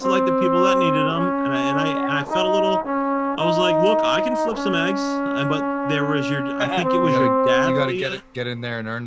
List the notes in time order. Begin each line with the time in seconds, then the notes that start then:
0.00 C4
1.13 C#4
2.30 D#4
2.84 C#4
3.38 D#4
4.54 C#4
6.81 C4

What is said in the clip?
to like the people that needed them, and I and I and I felt a little. I was like, "Look, I can flip some eggs," and but there was your. I think it was gotta- your dad. You got to get it, get in there and earn